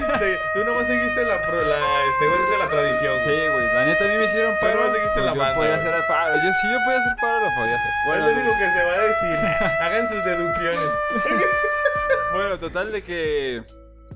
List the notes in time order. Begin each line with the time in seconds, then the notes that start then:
0.00 D#5
1.80 C5
2.67 D#5
5.38 E5
6.25 F#5
7.16 G#5
8.96 E5
10.75 D5